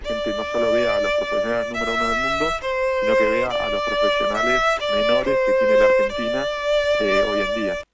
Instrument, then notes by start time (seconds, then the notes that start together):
violin
0.04 D5
1.74 E5
2.61 C5
3.50 D5
4.34 E5
4.80 D5
5.24 C5
6.09 D5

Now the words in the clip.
gente no solo vea a los profesionales número uno del mundo, sino que vea a los profesionales menores que tiene la Argentina eh, hoy en día.